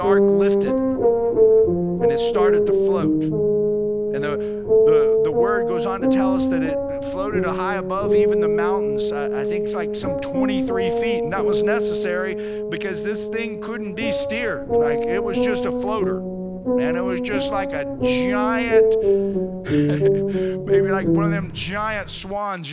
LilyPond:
\new Staff \with { instrumentName = "tuba" } { \time 4/4 \tempo 4 = 90 g4 c'8 ais8 a8 f8 ais8 gis8 | g8 dis8 gis2 a4 | ais4 c'4 cis'4 fis4 | gis2. cis'8 c'8 |
ais4 gis2.~ | gis4 cis'4 ais4 b4 | fis4 b4 cis'4 b4 | a8 g8 fis8 d8 g8 fis8 g8 e8 | }